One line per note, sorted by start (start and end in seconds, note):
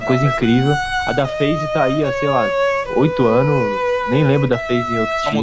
0.00 0.41 E5
0.43 1.23 F#5
1.23 2.04 D#5
2.04 2.85 C#5
2.85 4.49 B4
4.52 5.34 E5